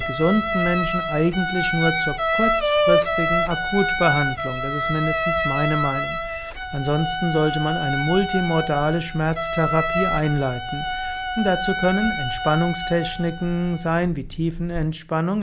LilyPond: \new Staff \with { instrumentName = "violin" } { \time 4/4 \tempo 4 = 138 e''2. fis''4~ | fis''4 e''4 d''4 e''4 | fis''2 e''2~ | e''2. fis''4~ |
fis''1~ | fis''4. e''2 fis''8~ | fis''1~ | fis''1 | }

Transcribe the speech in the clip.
gesunden Menschen eigentlich nur zur kurzfristigen Akutbehandlung. Das ist mindestens meine Meinung. Ansonsten sollte man eine multimodale Schmerztherapie einleiten. Und dazu können Entspannungstechniken sein, wie Tiefenentspannung